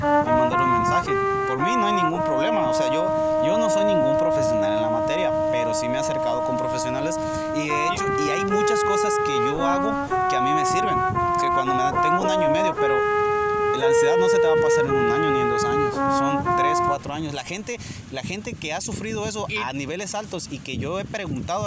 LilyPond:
\new Staff \with { instrumentName = "trombone" } { \time 4/4 \tempo 4 = 113 d'8 dis'8 f'4 g'4 f'4 | dis'1~ | dis'1~ | dis'2~ dis'8 f'8 g'4 |
gis'2 cis'4 fis'4~ | fis'4 f'4 fis'8 f'8 dis'4 | gis'2 ais'2 | gis'2 cis'4 f'4 | }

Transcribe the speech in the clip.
y mandar un mensaje. Por mí no hay ningún problema. O sea, yo, yo no soy ningún profesional en la materia, pero sí me he acercado con profesionales y he hecho, y hay muchas cosas que yo hago que a mí me sirven. Que cuando me dan- tengo un año y medio, pero la ansiedad no se te va a pasar en un año ni en dos años. Son tres, cuatro años. La gente, la gente que ha sufrido eso Y- a niveles altos y que yo he preguntado,